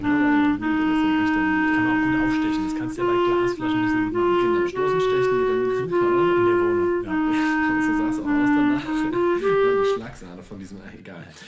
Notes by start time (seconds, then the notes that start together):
0.00 D4
0.58 D#4
2.96 F4
3.56 D#4
4.11 F4
4.72 F#4
5.88 F4
7.05 D#4
8.22 D4
8.82 D#4
9.10 F4
9.40 G4